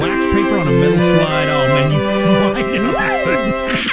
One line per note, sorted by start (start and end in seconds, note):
0.00 0.62 C4
0.00 0.62 E4
0.00 0.63 G4
0.00 0.96 C5
0.62 1.26 F3
0.62 1.26 F4
0.62 0.96 A4
0.96 1.25 B4
0.96 1.28 D5
1.25 1.90 C4
1.25 3.81 G4
1.25 1.89 C5
1.25 1.90 E5
1.90 2.53 G3
1.90 2.54 B4
1.90 2.54 D5
2.54 3.81 C4
2.54 3.81 C5
2.54 3.81 E5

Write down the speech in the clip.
wax paper on a metal slide. Oh man, you fly down that thing.